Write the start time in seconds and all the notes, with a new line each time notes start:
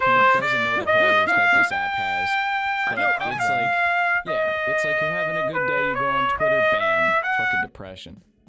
0.00 C5
0.41 D5
0.85 D#5
1.27 F5
1.70 G5
2.96 F5
3.20 G5
3.30 G#5
3.39 F5
4.26 D#5
5.53 B4
5.94 C#5
6.39 D#5
6.79 E5
7.22 F#5